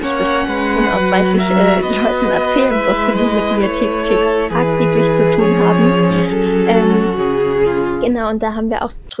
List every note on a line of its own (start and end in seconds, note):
0.00 0.46 A#3
0.00 0.90 C#4
0.00 0.47 C#5
0.00 1.35 F#5
0.47 0.91 G#3
0.47 1.37 B4
0.93 1.80 F#3
0.93 2.72 F#4
1.37 1.81 A#4
1.37 1.81 E5
1.80 2.70 B3
1.80 4.05 B4
1.80 2.70 D#5
2.70 3.61 G#3
2.70 5.38 E4
2.70 3.14 E5
3.15 3.60 D#5
3.60 4.50 A3
3.60 4.50 C#5
4.07 4.49 A4
4.49 5.39 E3
4.49 6.72 G#4
4.49 5.38 B4
5.38 6.28 F3
5.38 8.06 C#4
5.38 6.28 C#5
6.29 7.16 F#3
6.29 7.17 A4
6.72 7.62 F#4
7.16 8.06 C#3
7.16 8.07 G#4
7.64 8.09 F4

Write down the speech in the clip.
ich das unausweichlich äh, Leuten erzählen musste, die mit mir tagtäglich zu tun haben. Ja. Ähm, genau, und da haben wir auch